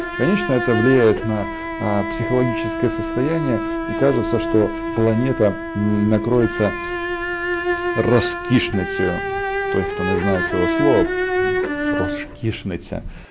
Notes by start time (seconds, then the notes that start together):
0.00 F4
1.19 E4
6.41 F4
8.73 G4
9.89 G#4
10.21 G4
10.35 F4
10.49 E4
11.05 F#4
11.66 D4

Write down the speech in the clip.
конечно, это влияет на э, психологическое состояние, и кажется, что планета накроется розкішницею. Той, хто не знає цього слова, розкішниця,